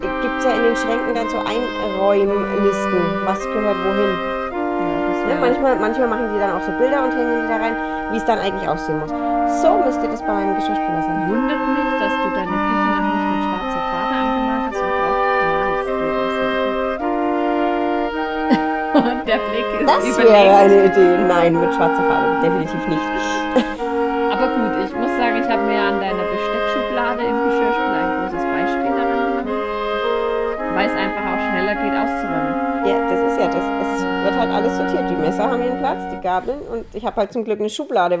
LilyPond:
<<
  \new Staff \with { instrumentName = "flute" } { \time 4/4 \tempo 4 = 53 c''2 d''4 dis''4 | f''4 g''2. | f''4 g''4 a''4 ais''4 | a''4 g''4 dis''4 f''4 |
g''4 dis''4 f''4 g''4 | gis''4 fis''4 f''4 dis''4 | fis''4 f''4 dis''2 | f''2 fis''2 | }
  \new Staff \with { instrumentName = "oboe" } { \time 4/4 g'4 c''4 b'4 c''4 | ais'1~ | ais'2 c''4 d''8 dis''8~ | dis''4 d''4 c''4 ais'4~ |
ais'4 c''8 ais'8 gis'4 ais'4 | c''4 ais'4 gis'8 ais'8 c''4 | ais'4 gis'8 ais'8 c''4 gis'4~ | gis'4 ais'2. | }
  \new Staff \with { instrumentName = "clarinet" } { \time 4/4 dis'2 g'2 | f'4 dis'2. | ais4 dis'2 d'4 | c'4 g'2 f'4 |
dis'4 gis'8 fis'8 f'8 dis'8 cis'4 | dis'4 cis'8 dis'8 f'8 g'8 gis'4 | cis'8 dis'8 f'8 g'8 gis'4 dis'8 c'8 | cis'1 | }
  \new Staff \with { instrumentName = "bassoon" } { \time 4/4 c'4 gis4 g4 c'4 | d'4 dis'2. | d'4 dis'4 c'4 g4 | c'4 b4 c'4 d'4 |
dis'4 gis4 cis'8 c'8 ais4 | gis4 ais8 c'8 cis'4 gis4 | ais8 c'8 cis'4 gis8 ais8 c'8 gis8 | cis'8 c'8 ais8 gis8 fis2 | }
>>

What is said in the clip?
gibt es ja in den Schränken dann so Einräumlisten. Was gehört wohin? Ja, das Ne? Manchmal, manchmal machen die dann auch so Bilder und hängen die da rein, wie es dann eigentlich aussehen muss. So müsste das bei meinem Geschirrspüler sein. Wundert mich, dass du deine Küche noch nicht mit schwarzer Farbe angemalt hast und drauf malst, wo was hingehört. Und der Blick ist Das überlegt. wäre eine Idee. Nein, mit schwarzer Farbe definitiv nicht. Aber gut, ich muss sagen, ich habe mir an deiner Besteckschublade im Geschirrspüler ein großes Beispiel daran genommen, weil es einfach auch schneller geht auszuräumen. Ja, das ist ja das. Es wird halt alles sortiert. Die Messer haben ihren Platz, die Gabeln und ich habe halt zum Glück eine Schublade,